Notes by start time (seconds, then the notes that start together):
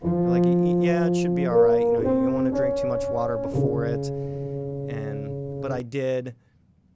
0.03 F3
1.51 A#3
2.04 C4
2.52 C#4
3.54 C#3